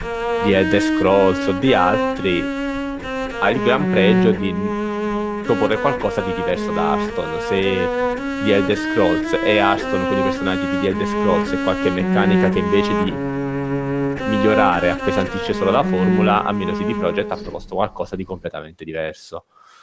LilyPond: \new Staff \with { instrumentName = "cello" } { \time 4/4 \tempo 4 = 110 ais4 dis'4 cis'4 c'4 | cis'4. c'8 ais8 gis8 fis4 | gis2 cis'8 b8 ais4 | gis4 ais4 b4 cis'4 |
dis'4 e'4 c'4 cis'4 | gis4 cis'4 fis4 gis4 | cis2 c'4 cis'8 c'8 | ais8 gis8 fis4 gis2 | }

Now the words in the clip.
di Elder Scrolls o di altri, ha il gran pregio di proporre qualcosa di diverso da Hearthstone. Se di Elder Scrolls e Hearthstone con i personaggi di The Elder Scrolls e qualche meccanica che invece di migliorare appesantisce solo la formula, almeno CD Projekt ha proposto qualcosa di completamente diverso.